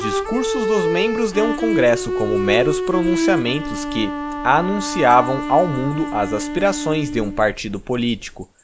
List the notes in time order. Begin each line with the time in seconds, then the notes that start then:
0.00 G4
0.25 A4
1.33 D4
1.59 E4
1.87 F#4
2.91 E4
3.45 D4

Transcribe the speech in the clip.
discursos dos membros de um congresso como meros pronunciamentos que anunciavam ao mundo as aspirações de um partido político,